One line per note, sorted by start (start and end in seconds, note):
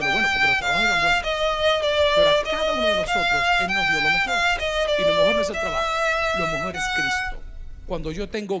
0.00 0.61 G5
0.61 1.22 F5
1.23 1.82 D#5
1.82 2.43 D5
2.45 3.06 D#5
3.07 3.68 F5
3.68 4.27 G5
4.27 4.58 F5
4.59 4.87 D#5
4.87 5.48 D5
5.53 6.73 E5
6.73 7.34 F#5